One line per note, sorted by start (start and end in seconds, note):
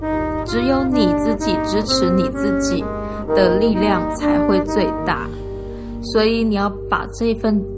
0.00 0.47 D#4
0.47 0.90 F4
0.90 1.37 D4
1.39 1.85 D#4
1.86 2.32 C4
2.32 2.78 C#4
2.78 3.25 G#3
3.26 3.72 D#3
3.72 4.19 D#4
4.19 4.66 D4
4.66 5.12 D#4